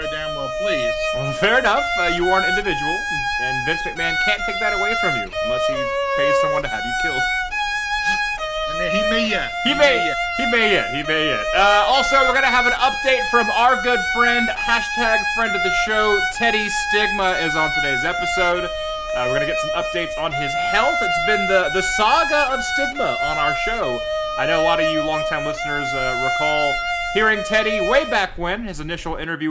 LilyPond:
\new Staff \with { instrumentName = "violin" } { \time 4/4 \tempo 4 = 68 dis''2 f''8 fis''8 gis''4~ | gis''8 fis''8 f''4 dis''8 cis''4 fis''8~ | fis''8 gis''4 dis''4 f''4.~ | f''8 dis''4 f''8 fis''8 gis''4 fis''8~ |
fis''8 gis''4 f''8 fis''8 gis''4 fis''8~ | fis''8 f''8 dis''2 f''4~ | f''8 fis''8 gis''8 fis''8 f''4 dis''4~ | dis''4 f''2 dis''4 | }